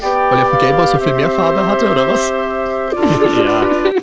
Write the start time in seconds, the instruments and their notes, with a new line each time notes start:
0.00 bassoon B3, clarinet G4, oboe D5, flute G5
0.50 flute F5
0.99 bassoon C4, oboe C5, flute E5
2.91 bassoon D4, clarinet F4, oboe A4, flute D5
3.43 oboe B4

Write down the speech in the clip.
Weil er vom Gameboy so viel mehr Farbe hatte, oder was? ja.